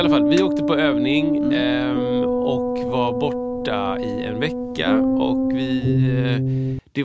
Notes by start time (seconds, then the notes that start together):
0.00 D4
1.93 B3
4.84 C4
5.83 C3